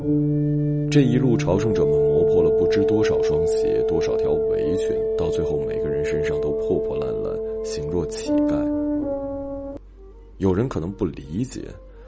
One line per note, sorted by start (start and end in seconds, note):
0.00 1.50 D3
1.52 8.25 A3
8.25 9.00 D4
9.01 9.76 C#4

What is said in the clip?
这一路，朝圣者们磨破了不知多少双鞋，多少条围裙，到最后每个人身上都破破烂烂，形若乞丐。有人可能不理解。